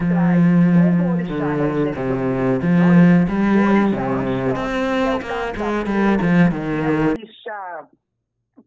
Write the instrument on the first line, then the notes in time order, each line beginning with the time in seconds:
cello
0.00 F3
1.28 D3
1.95 C3
2.61 F3
3.28 G3
3.92 C3
4.55 C4
5.21 A#3
5.56 G#3
5.85 G3
6.21 F3
6.51 D#3